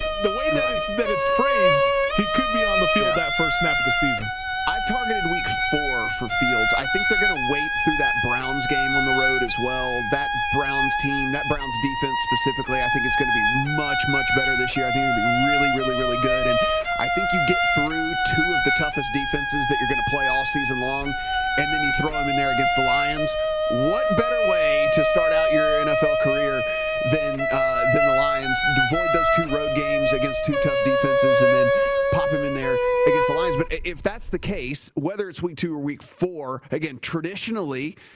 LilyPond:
\new Staff \with { instrumentName = "violin" } { \time 4/4 \tempo 4 = 57 dis''4 cis''4 dis''4 f''4 | fis''2 f''8 fis''8 gis''4 | fis''4 gis''2 ais''4 | gis''4 fis''4 f''4 dis''4 |
f''4 fis''4 gis''2 | fis''4 f''4 dis''2~ | dis''2 e''4 fis''8 e''8 | dis''4 cis''2 b'4 | }